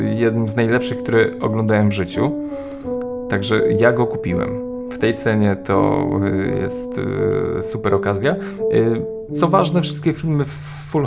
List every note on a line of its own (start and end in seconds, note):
0.00 0.71 C#4
0.71 1.41 B3
1.41 2.13 C#4
2.14 2.47 D4
2.47 2.83 C#4
2.83 3.55 B3
3.56 4.28 A3
4.28 4.99 B3
4.99 5.70 C#4
5.73 6.44 D4
6.44 7.16 B3
7.16 7.86 A3
7.86 8.57 G3
8.57 9.28 A3
9.28 9.99 D3